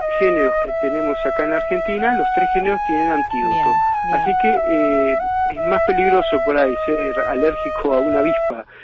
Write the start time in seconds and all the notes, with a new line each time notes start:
0.00 D#5
0.66 E5
1.97 F#5
2.62 G#5
3.28 A5
3.93 G#5
4.24 F#5
4.56 E5
5.19 F#5
5.56 E5
5.87 F#5
6.19 E5
6.53 D#5
7.87 E5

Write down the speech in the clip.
géneros que tenemos acá en la Argentina, los tres géneros tienen antídoto. Así que eh, es más peligroso por ahí ser alérgico a una avispa